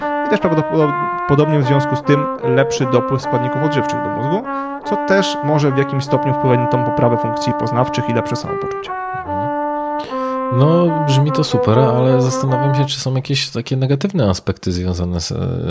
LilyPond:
\new Staff \with { instrumentName = "trombone" } { \time 4/4 \tempo 4 = 149 d'4 dis'4 f'4. dis'8 | d'4 c'4 ais4 c'4 | d'2. cis'4 | d'2 cis'4 d'4~ |
d'1~ | d'4 g'4 fis'4 d'4~ | d'4 c'2 d'4 | c'8 b8 a4 b8 c'8 d'4 | }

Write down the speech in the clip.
I też prawdopodobnie w związku z tym lepszy dopływ składników odżywczych do mózgu, co też może w jakimś stopniu wpływać na tą poprawę funkcji poznawczych i lepsze samopoczucie. Mhm. No, brzmi to super, ale zastanawiam się, czy są jakieś takie negatywne aspekty związane z,